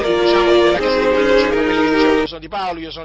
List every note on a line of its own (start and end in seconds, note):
0.00 0.75 A#3
0.00 0.75 F4
0.00 0.76 A#4
0.00 0.78 D5
0.75 1.14 C4
0.75 2.25 D#4
0.75 1.89 G#4
0.75 1.51 C5
1.14 1.52 C#4
1.51 2.26 D#4
1.51 2.26 A#4
1.92 2.26 G4